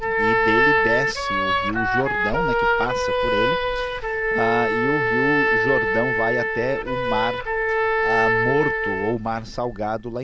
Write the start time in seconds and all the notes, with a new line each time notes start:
0.00 A4
1.15 C#5
1.74 F#4
2.05 G#4
2.32 A#4
2.87 B4
4.02 A4
6.85 B4
7.45 A4